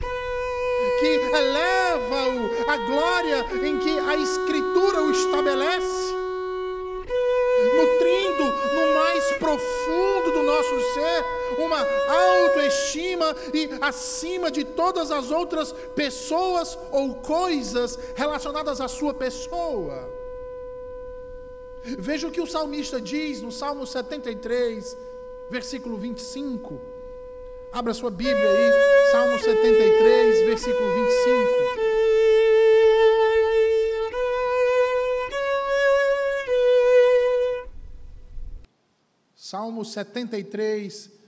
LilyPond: \new Staff \with { instrumentName = "violin" } { \time 4/4 \tempo 4 = 51 b'2 ais'4 fis'4~ | fis'2 b'4 cis''4 | b'2 cis''4 b'4~ | b'1~ |
b'1~ | b'1 | cis''4 a'4 b'4 a'4~ | a'4 b'4 cis''4 b'4 | }